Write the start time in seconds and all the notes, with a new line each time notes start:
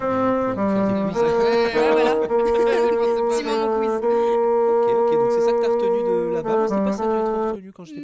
0.00 C4
0.55 G3
1.13 A#3
1.71 D#3
2.28 A#3
3.44 A3
4.00 A#3
6.43 A3
6.68 G3
6.96 A3